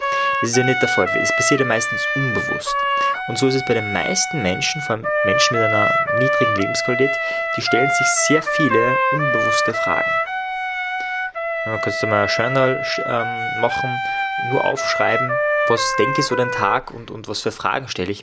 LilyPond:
\new Staff \with { instrumentName = "trumpet" } { \time 4/4 \tempo 4 = 114 cis''4 fis''4 e''4 d''4~ | d''4 cis''4 fis''2~ | fis''4. d''4 e''4 d''8~ | d''8 e''2 f''4 e''8 |
d''8 c''4 d''4 e''4 fis''8~ | fis''4. e''2~ e''8~ | e''4 fis''4 g''2 | e''4 d''4 c''4 b'4 | }